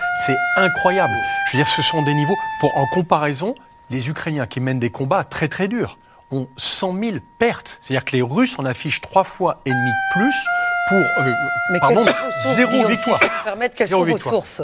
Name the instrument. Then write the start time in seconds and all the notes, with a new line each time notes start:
trumpet
0.00 F5
0.76 G5
1.53 A5
3.02 A#5
9.69 G5
10.44 F5
11.95 E5